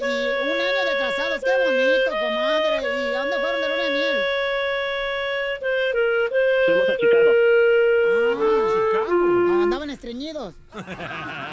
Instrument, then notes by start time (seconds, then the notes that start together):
clarinet
0.00 C#5
1.42 C5
2.10 D#5
2.81 C#5
5.61 C5
5.93 A#4
6.30 C5
6.98 A#4
8.37 A4
9.07 F4